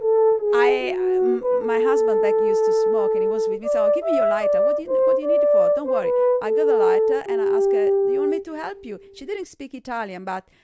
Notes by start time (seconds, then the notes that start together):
0.00 A4
0.39 G#4
0.80 F#4
1.41 B4
1.61 A4
3.63 D5
4.02 E5
4.41 D5
4.86 C5
5.21 D5
5.84 C5
6.02 B4
6.42 A4
7.25 G4